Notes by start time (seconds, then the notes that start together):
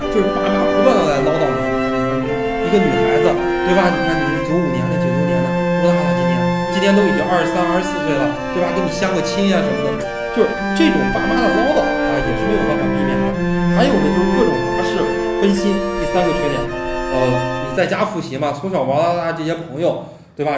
0.00 B3 D4 G4 D5
1.10 C4 E5
2.22 A3 A4 F5
2.80 F4
3.34 C4 A#4 G5
3.89 E4 C5
4.46 F3 F4 A5
6.69 F4
7.25 E4
7.80 D4 D5
8.35 C4
8.91 A#3
9.44 A3
10.01 A#3 G5
10.58 G3
11.11 C4 E4 C5
11.68 A#3 D4
12.22 A3 E4
12.80 G3
13.33 F3 F4 A5
13.89 G3
14.44 A3
15.55 A#3 D5 A#5
16.68 C4 D#5 A5